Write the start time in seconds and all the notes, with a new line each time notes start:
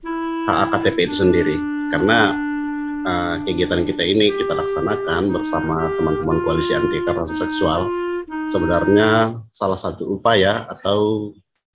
0.03 E4
1.03 D4
4.26 G4
5.25 D#4
5.75 G4
6.27 F4
7.23 D#4
7.73 F4
8.27 D#4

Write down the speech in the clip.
HAKTP itu sendiri. Karena uh, kegiatan kita ini kita laksanakan bersama teman-teman koalisi anti kekerasan seksual. Sebenarnya salah satu upaya atau